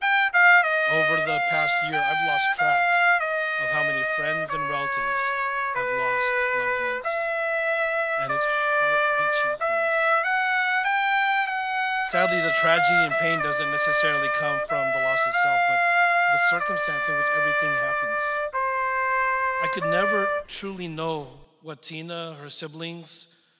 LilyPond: \new Staff \with { instrumentName = "trumpet" } { \time 4/4 \tempo 4 = 94 g''8 f''8 dis''4 f''4 g''4 | f''4 dis''2 cis''4~ | cis''4 b'2 e''4~ | e''4 d''2 e''4 |
fis''4 g''4 fis''4 e''4 | f''8 e''8 d''2 e''4 | f''2 d''2~ | d''4 c''2 d''4 | }